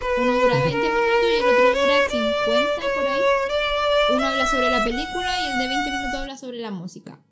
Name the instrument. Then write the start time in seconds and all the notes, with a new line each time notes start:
violin
0.01 B4
0.70 A#4
1.39 B4
1.73 C#5
2.09 D5
2.81 C#5
3.49 D5
4.19 E5
4.90 F#5